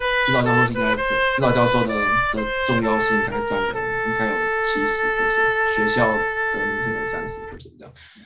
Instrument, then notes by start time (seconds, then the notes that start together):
oboe
0.00 B4
0.44 A4
0.74 B4
0.96 C5
1.41 B4
1.88 D5
2.36 C5
2.82 A4
3.30 A#4
3.73 A4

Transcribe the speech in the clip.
指导教授应该指指导教授的的重要性应该占了应该有七十 percent，学校的名声可能三十 percent 这样，